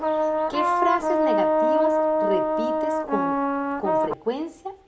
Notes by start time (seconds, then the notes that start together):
0.00 D#4
0.52 F4
1.01 D#4
3.07 C#4
3.83 D#4